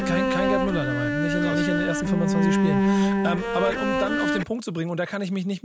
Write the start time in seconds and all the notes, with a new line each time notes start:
0.00 C4
0.69 D4
2.04 G3
3.38 A#3
3.74 C4
4.07 D4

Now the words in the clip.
Kein, kein Gerd Müller dabei. Nicht in, nicht in den ersten 25 Spielen. Ähm, aber um dann auf den Punkt zu bringen, und da kann ich mich nicht